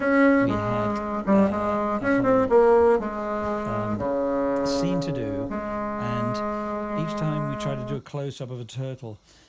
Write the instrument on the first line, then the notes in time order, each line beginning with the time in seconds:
bassoon
0.00 C#4
0.48 G#3
1.25 G3
1.50 G#3
2.00 C#4
2.22 C4
2.49 A#3
2.99 G#3
3.97 C#3
5.49 G#3